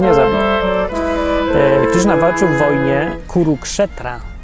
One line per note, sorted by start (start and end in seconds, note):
0.00 0.30 A3
0.00 0.90 A4
0.00 0.87 C5
0.00 0.29 F5
0.30 0.59 G3
0.30 0.60 E5
0.60 0.90 F#3
0.60 0.89 D5
0.87 1.47 G#3
0.87 3.21 E4
0.87 1.74 B4
0.87 1.16 E5
1.16 1.45 D5
1.46 2.05 A3
1.46 2.03 C5
1.74 2.03 A4
2.03 3.22 E3
2.03 3.22 G#4
2.03 3.19 B4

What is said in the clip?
nie zabijał. E, Kryszna walczył w wojnie Kurukshetra,